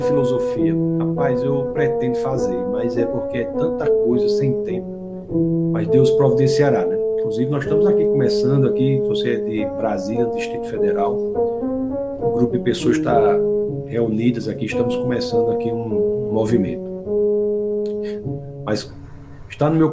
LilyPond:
\new Staff \with { instrumentName = "tuba" } { \time 4/4 \tempo 4 = 102 b4 e4 b4 ais4 | b4 cis'4 b8 a8 gis4 | fis4 e4 a2~ | a4 gis2.~ |
gis16 cis'4 ais4 gis4 ais8 c'16~ | c'16 cis'8 ais8 fis8 dis8 gis4 cis8.~ | cis4 b4 ais4 gis4 | fis4 gis2 cis4 | }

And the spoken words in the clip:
de filosofia. Rapaz, eu pretendo fazer, mas é porque é tanta coisa sem tempo. Mas Deus providenciará, né? Inclusive, nós estamos aqui começando aqui, você é de Brasília, no Distrito Federal. O grupo de pessoas está reunidas aqui, estamos começando aqui um movimento. Mas está no meu